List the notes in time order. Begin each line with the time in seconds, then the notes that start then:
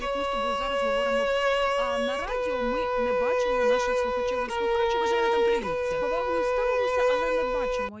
0.00 C#5
2.27 B4
4.48 A#4
5.62 B4